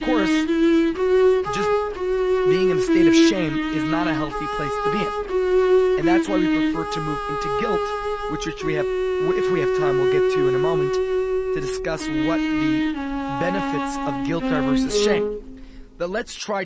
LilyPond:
\new Staff \with { instrumentName = "viola" } { \time 4/4 \tempo 4 = 125 dis'4 e'4 fis'4 gis'4 | fis'2 e'4 dis'4~ | dis'4 gis'2 fis'4~ | fis'8 e'8 dis'4 gis'2~ |
gis'2 fis'2~ | fis'1~ | fis'4 dis'2 cis'4~ | cis'2 c'4 gis4 | }